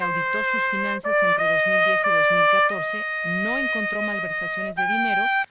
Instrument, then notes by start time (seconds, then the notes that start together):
trumpet
0.00 C5
1.04 D5
1.38 D#5
2.03 D5
2.68 D#5
4.76 G5